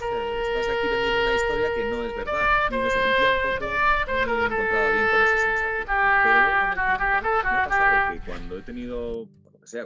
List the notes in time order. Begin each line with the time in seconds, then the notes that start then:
0.00 A#4
2.26 D5
2.71 C5
3.60 D5
4.07 C5
4.26 A#4
4.50 A4
5.87 G4
6.76 F#4
6.98 G4
7.23 A4
7.43 F#4
7.69 G4